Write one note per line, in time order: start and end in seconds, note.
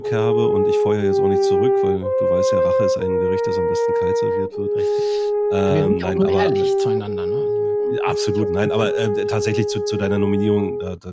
0.00 0.99 G#4
0.99 1.99 G4
2.01 2.99 C5
2.99 4.49 A#4
4.52 6.02 G#4
6.03 7.03 G4
7.04 10.98 G#4